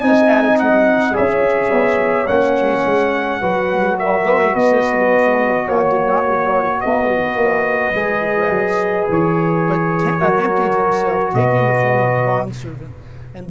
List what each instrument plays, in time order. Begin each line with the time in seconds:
0.00 tuba C4, trombone D#4, horn D#5, trumpet G#5
0.58 trumpet F#5
1.13 tuba C#4, trombone G#4, horn C#5, trumpet E5
1.71 tuba B3
2.27 tuba A#3, trombone C#4, trumpet F#5
2.85 tuba G#3
3.40 tuba F#3, trombone F#4, horn B4
3.98 horn A#4, trumpet E5
4.52 tuba B3, horn B4, trumpet D#5
5.67 tuba A#3, horn C#5, trumpet C#5
6.79 tuba B3, horn B4, trumpet D#5
7.35 tuba A#3
7.93 tuba G#3, trombone G#4
8.49 tuba F#3
9.09 tuba E3, trumpet C#5
10.18 tuba F#3, trombone F#4, horn A#4
11.33 tuba B2, horn B4, trumpet D#5